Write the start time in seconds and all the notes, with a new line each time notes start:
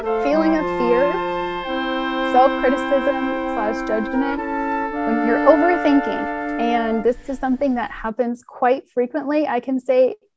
0.00 A3 A4 C5 F5
0.31 G3 E4 G5
0.57 F3 F4 A5
1.64 C4 E4 G5
4.11 A#4
4.35 C#4 A4 A5
4.90 D4 F5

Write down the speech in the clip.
Feeling of fear, self criticism slash judgment, when you're overthinking, and this is something that happens quite frequently, I can say,